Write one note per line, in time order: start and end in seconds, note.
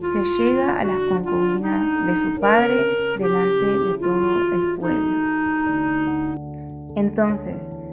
0.00 0.79 F4
0.79 1.19 F#4
1.23 1.59 F4
1.59 2.39 D#4
2.39 3.19 A#4
3.20 3.98 G4
3.98 4.78 F4
4.79 6.37 D#4